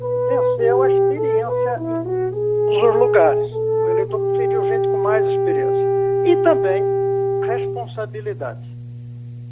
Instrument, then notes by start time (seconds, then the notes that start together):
horn
0.00 B4
0.58 G4
1.15 A4
1.46 B4
1.76 E4
2.04 F#4
2.32 G#4
3.51 A4
4.08 G4